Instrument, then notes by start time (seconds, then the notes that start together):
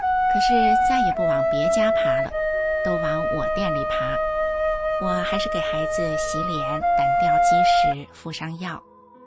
flute
0.00 F#5
1.14 E5
2.30 D#5
6.80 F5